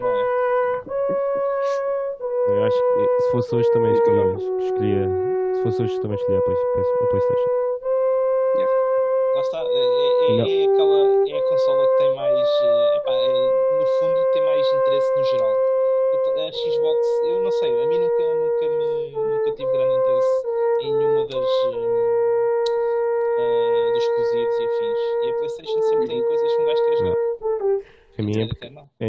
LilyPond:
\new Staff \with { instrumentName = "horn" } { \time 4/4 \tempo 4 = 69 b'4 cis''4. b'4. | ais'4 fis'2 b'4~ | b'4 c''2 b'4 | g'4 c''4 d''4 c''4~ |
c''2. ais'4~ | ais'2 a'8 c''4 ais'8 | a'8 c''8 ais'2.~ | ais'4. a'8 ais'4. a'16 g'16 | }